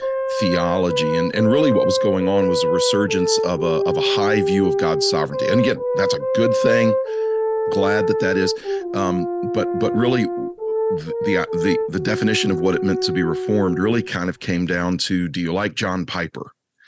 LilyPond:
\new Staff \with { instrumentName = "horn" } { \time 4/4 \tempo 4 = 136 c''2 b'4 c''4~ | c''4 b'2 a'4 | g'1 | c''4 b'4 c''2 |
a'2.~ a'8 g'8 | f'1 | a'4 ais'4 a'4 fis'4~ | fis'1 | }